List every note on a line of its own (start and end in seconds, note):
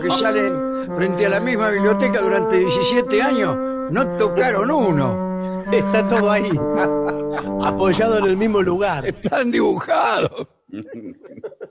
0.00 0.86 C4
0.86 1.73 F3
1.73 2.17 G3
2.18 2.61 A3
2.61 3.04 B3
3.04 3.91 C4
3.95 4.78 F3
4.78 5.64 F#3
5.64 6.51 G3
6.53 7.40 D3
7.41 8.28 G2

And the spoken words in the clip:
que salen frente a la misma biblioteca durante 17 años, no tocaron uno. Está todo ahí, apoyado en el mismo lugar. Están dibujados.